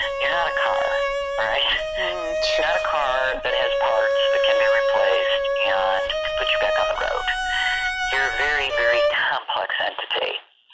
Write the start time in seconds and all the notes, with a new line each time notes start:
0.00 C#5
1.75 D#5
3.48 C#5
6.09 D#5
6.95 F#5
8.69 D5